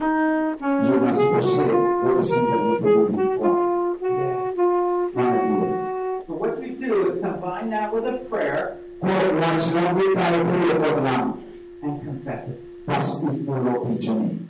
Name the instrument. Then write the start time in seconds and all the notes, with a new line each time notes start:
saxophone
0.00 D#4
0.59 C#4
1.15 G#4
1.41 F#4
1.69 F4
2.28 A#4
2.81 G#4
3.14 F#4
3.39 F4
3.99 F#4
4.54 F4
5.12 F#4
6.22 F4